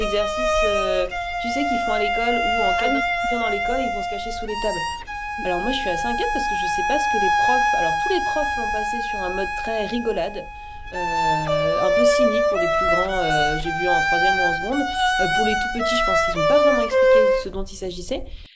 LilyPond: \new Staff \with { instrumentName = "violin" } { \time 4/4 \tempo 4 = 110 dis''2 f''2~ | f''1~ | f''16 ais''4 gis''2~ gis''8.~ | gis''1~ |
gis''1 | a''4 d''2 e''4 | fis''4 g''2 fis''4~ | fis''4 e''4 d''4 c''4 | }